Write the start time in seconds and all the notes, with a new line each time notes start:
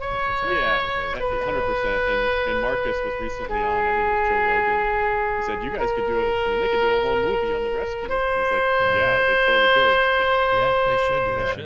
0.00 C#5
1.19 B4
3.49 G#4
5.78 A#4
8.09 C5